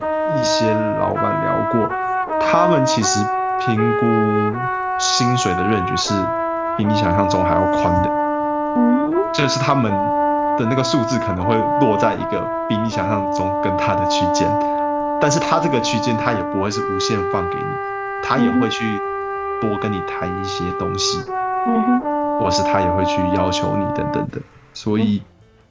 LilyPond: \new Staff \with { instrumentName = "trombone" } { \time 4/4 \tempo 4 = 79 dis'4. e'4 fis'8 dis'4 | fis'4 gis'4 fis'2 | e'4 d'2. | e'4 d'4 e'4 d'4 |
e'4 d'2.~ | d'2 g'2~ | g'1 | fis'4 d'2. | }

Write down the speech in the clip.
一些老板聊过，他们其实评估 薪水的 range 是 比你想象中还要宽的。嗯哼。就是他们的那个数字可能会落在一个比你想象中更大的区间。但是他这个区间他也不会是无限放给你，他也会去多跟你谈一些东西，嗯哼，或是他也会去要求你等等的，所以，